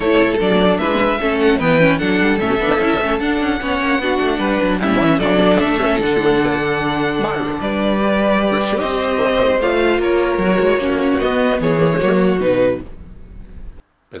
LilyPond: <<
  \new Staff \with { instrumentName = "violin" } { \time 4/4 \tempo 4 = 150 cis''4 d''4 e''4. fis''8 | g''4 fis''4 e''2 | fis''1 | e''4 d''4 e''4 fis''4~ |
fis''2. d''4~ | d''2 dis''2 | f''4 cis''2. | dis''4 cis''2 b'4 | }
  \new Staff \with { instrumentName = "violin" } { \time 4/4 a'2 b'4 a'4 | b'4 a'2.~ | a'4 cis''4 fis'4 b'4 | e'4 a'2.~ |
a'2. b'4~ | b'2 c''2~ | c''4 ais'2 fis'4~ | fis'4 gis'4 fis'2 | }
  \new Staff \with { instrumentName = "viola" } { \time 4/4 e'4 d'2 cis'4 | b8 cis'8 d'4 cis'8 d'8 e'8 cis'8 | d'4 cis'4 d'2 | cis'4 d'4. cis'8 d'4~ |
d'1 | g'1 | f'2 fis'4 cis'4 | b4. ais16 gis16 ais4 dis'4 | }
  \new Staff \with { instrumentName = "cello" } { \time 4/4 a4 fis4 gis4 a4 | e4 fis8 g8 a8 b8 cis'8 a8 | d'8 cis'8 b8 ais8 b8 a8 g8 fis8 | g8 e8 fis4 a4 d4~ |
d2. g4~ | g2 c'2 | a4 ais4 fis8 gis8 ais4 | b4 e4 fis4 b,4 | }
>>